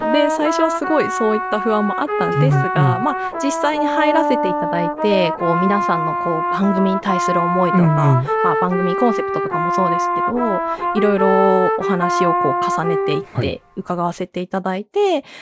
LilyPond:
\new Staff \with { instrumentName = "trombone" } { \time 4/4 \tempo 4 = 145 dis'4 e'4 fis'2~ | fis'4 gis'4 fis'2 | e'4 d'2. | dis'4 f'2. |
e'4 f'2 e'4 | a'4 g'2 f'4~ | f'4 e'4 f'8 g'8 a'4~ | a'8 g'8 f'2 g'4 | }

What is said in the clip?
で、最初はすごいそういった不安もあったんですが、うんうんまあ、実際に入らせていただいて、こう、皆さんのこう、番組に対する思いとか、うんうんまあ、番組コンセプトとかもそうですけど、いろいろお話をこう、重ねていっはいて、伺わせていただいて、